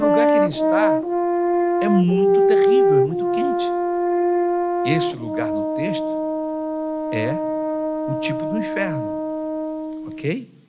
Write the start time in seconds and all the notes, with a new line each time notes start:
0.00 D4
0.51 D#4
1.02 F4
2.07 G4
3.09 F4
5.17 D#4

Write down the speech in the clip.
lugar que ele está é muito terrível, é muito quente. Este lugar no texto é o tipo do inferno. Ok?